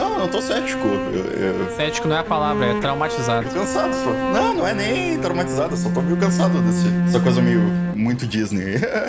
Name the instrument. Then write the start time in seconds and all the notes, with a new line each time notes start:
cello
0.00 C4
1.15 A#3
2.25 G#3
2.85 A#3
3.43 C4
4.54 C3
5.68 F3